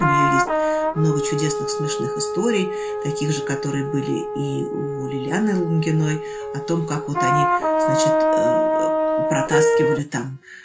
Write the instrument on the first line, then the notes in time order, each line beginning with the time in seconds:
trombone
0.00 F4
0.47 D#4
0.94 G#4
7.14 F4
7.61 D#4
9.50 A#4